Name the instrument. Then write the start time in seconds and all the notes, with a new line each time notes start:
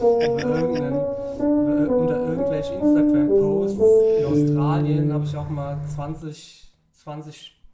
tuba
0.00 A#3
0.42 B3
0.89 C#4
1.39 D4
1.87 B3
2.36 C#4
2.80 D4
3.27 G3
3.78 A3
4.27 D3